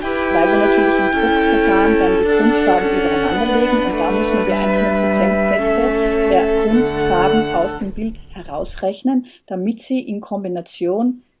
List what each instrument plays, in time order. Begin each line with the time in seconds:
0.00 cello E4, viola G4, violin B4 G5
1.11 cello C#4, viola E4, violin A4
2.23 cello D4, viola D4, violin F#5
2.80 cello C#4
3.31 cello B3, violin B4
3.91 cello A3
4.47 cello G3, violin E5
5.56 cello A3, viola C#4, violin A4
6.67 cello D3, viola A3, violin F#5